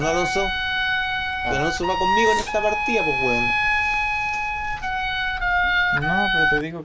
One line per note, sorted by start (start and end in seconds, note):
0.00 1.80 F#5
1.82 2.42 A#5
2.46 4.82 G#5
4.82 5.40 F#5
5.40 6.00 F5
6.01 6.61 F#5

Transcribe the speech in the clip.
no, Alonso? Ah. Alonso va conmigo en esta partida, pues, weón. No, pero te digo